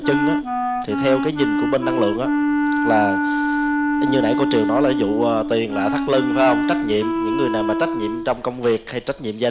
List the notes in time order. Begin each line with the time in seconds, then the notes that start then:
0.00 D4
0.42 B3
0.86 C#4
1.32 D4
1.77 E4
2.19 D4
5.67 C#4
6.09 D4
6.97 E4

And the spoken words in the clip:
chân á thì theo cái nhìn của bên năng lượng á là như nãy cô triều nói là ví dụ ờ, tiền là thắt lưng, phải không? Trách nhiệm, những người nào mà trách nhiệm trong công việc hay trách nhiệm gia